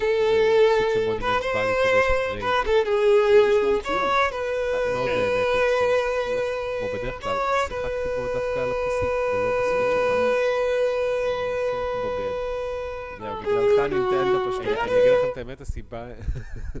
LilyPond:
\new Staff \with { instrumentName = "violin" } { \time 4/4 \tempo 4 = 125 a'2~ a'8 b'8 c''4~ | c''4 b'8 a'8 gis'2 | cis''4 b'2.~ | b'2. cis''4 |
b'1~ | b'1~ | b'2.~ b'8 a'8 | gis'4 fis'4. gis'16 ais'16 b'4 | }